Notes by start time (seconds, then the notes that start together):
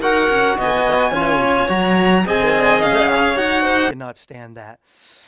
0.00 D#4 F#4 A#4 F#5
0.29 C#4
0.57 B3 D#5 G#5
1.11 C#4 F4 C#5
1.68 F#3 F#4 A#5
2.26 C4 G#4 D#5 G#5
2.81 C#4 F5
3.09 C#5
3.36 D#4 F#4 F#5
3.62 C5